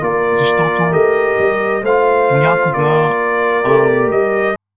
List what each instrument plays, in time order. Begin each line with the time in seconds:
0.00 tuba A#3, trombone F4, horn A#4, trumpet D5
0.91 tuba A3, trombone G4, trumpet D#5
1.38 tuba G3
1.82 tuba A3, trombone F4, horn C5, trumpet F5
2.73 tuba A#3, horn A#4, trumpet D5
3.63 tuba A3, trombone G4
4.10 tuba G3, trumpet D#5